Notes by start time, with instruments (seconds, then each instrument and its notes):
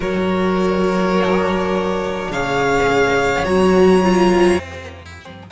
0.00 cello F#3, viola F#4, violin A#4 C#5
2.30 cello C#3, viola G#4, violin C#5 F5
3.44 cello F#3, viola F#4, violin A#5
4.03 viola F4